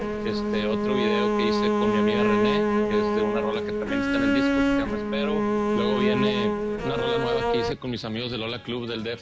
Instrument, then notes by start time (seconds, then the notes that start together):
cello
0.00 G#3
3.88 C#4
4.86 G#3
6.78 A#3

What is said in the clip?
este otro video que hice con mi amiga René, que es de una rola que también está en el disco, que se llama Espero. Luego viene una rola nueva que hice con mis amigos del Lola Club del DF,